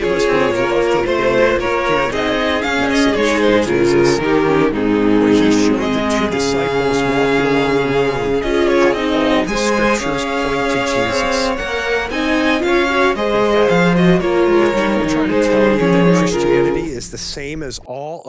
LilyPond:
<<
  \new Staff \with { instrumentName = "violin" } { \time 4/4 \tempo 4 = 114 cis''2 c''4 cis''4 | dis''4 f''8 dis''8 cis''8 c''8 ais'4~ | ais'4 gis'2 dis''4 | f''1 |
dis''8 cis''8 dis''4 gis''4 f''4~ | f''2 fis''4 gis''4 | f''4 dis''4 f''8 dis''8 cis''4~ | cis''4 c''4 cis''4 ais'4 | }
  \new Staff \with { instrumentName = "violin" } { \time 4/4 gis'4 ais'4 c''4 ais'4 | gis'1 | g'4 dis'2 gis'4~ | gis'1~ |
gis'2 c''4 cis''4~ | cis''2. dis''4 | cis''4 c''2 ais'4~ | ais'4 gis'2. | }
  \new Staff \with { instrumentName = "viola" } { \time 4/4 f'1 | dis'4 cis'4 dis'4 f'4 | dis'8 cis'8 c'2. | cis'1 |
f'4 dis'4 gis'2~ | gis'2 ais'4 dis'4 | f'8 fis'8 gis'4. fis'8 f'4 | dis'2 cis'8 dis'8 f'4 | }
  \new Staff \with { instrumentName = "cello" } { \time 4/4 cis'8 c'8 ais4 a4 ais4 | c'4 cis'4 gis4 cis4 | dis4 gis,2 gis4 | cis1 |
cis'4 c'4 gis4 cis'4~ | cis'4 c'4 ais4 c'4 | cis'4 gis4 f4 ais8 gis8 | g8 dis8 gis8 g8 f4 cis4 | }
>>